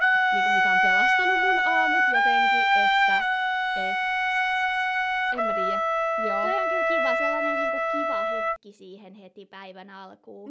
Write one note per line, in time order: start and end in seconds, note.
0.00 2.14 F#5
2.14 3.20 G5
3.20 5.34 F#5
5.37 8.56 E5